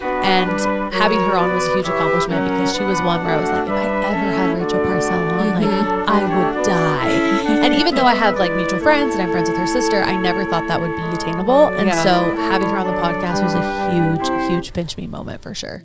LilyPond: <<
  \new Staff \with { instrumentName = "trumpet" } { \time 4/4 \tempo 4 = 131 b'2 cis''4 d''4 | e''4 fis''2. | e''2 d''2~ | d''16 a'4 b'8 cis''8 d''4 e''8.~ |
e''16 fis''4 e''4 d''4 cis''8.~ | cis''1~ | cis''4 d''4 e''8 d''8 cis''4 | d''4 b'2 c''4 | }
  \new Staff \with { instrumentName = "flute" } { \time 4/4 fis'4 b'4 ais'4 b'4 | cis''8 b'8 ais'4 b'4 fis'4 | b'4 a'8 e'8 fis'2~ | fis'16 a'4 g'4 fis'4 a'8.~ |
a'4~ a'16 b'2 a'8.~ | a'1~ | a'2 b'4 a'4~ | a'4 g'2. | }
  \new Staff \with { instrumentName = "viola" } { \time 4/4 d'2 fis'2 | g'4 cis'4 d'2~ | d'4 cis'4 a2~ | a16 d'2. e'8.~ |
e'16 d'4 b4 e'4.~ e'16~ | e'1~ | e'4 fis'4 e'2 | d'2. e'4 | }
  \new Staff \with { instrumentName = "bassoon" } { \time 4/4 b4 g4 fis4 b4 | e4 fis4 b4 a4 | g4 a4 d2~ | d16 fis4 g8 a8 b4 cis'8.~ |
cis'16 d'4 gis2 a8.~ | a1 | gis4 fis4 gis4 a8 g8 | fis4 g4 g,4 c4 | }
>>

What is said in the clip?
And having her on was a huge accomplishment because she was one where I was like, if I ever had Rachel Parcell on, like I would die. and even though I have like mutual friends and I'm friends with her sister, I never thought that would be attainable. And Yeah. so having her on the podcast was a huge, huge pinch me moment for sure.